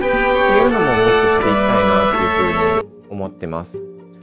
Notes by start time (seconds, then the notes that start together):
0.00 B3 G4 B4 G5
0.35 C#5
0.68 A3 A4 D5 F#5
1.41 G3 B4 E5
2.11 A3 A4 C#5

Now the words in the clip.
っていうのももっとしていきたいなっていうふうに思ってます。